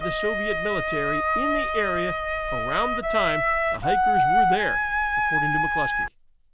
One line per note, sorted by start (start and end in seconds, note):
0.00 3.01 D#5
3.01 3.77 E5
3.81 4.55 F#5
4.55 6.07 G#5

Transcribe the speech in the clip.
the Soviet military in the area around the time the hikers were there, according to McCloskey.